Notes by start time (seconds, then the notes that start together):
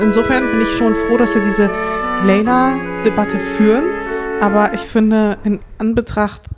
0.00 G#3 E4 B4 E5
0.41 D5
0.78 A3 A4
0.84 C#5
1.20 G#3
1.62 F#3 A3 D5
2.01 B3
2.43 F3 C#4 G#4 C#5
2.84 B4
3.26 F#3 A4
3.66 G#3
4.05 A3 F#4
4.47 F4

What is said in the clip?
Insofern bin ich schon froh, dass wir diese Leila-Debatte führen. Aber ich finde, in Anbetracht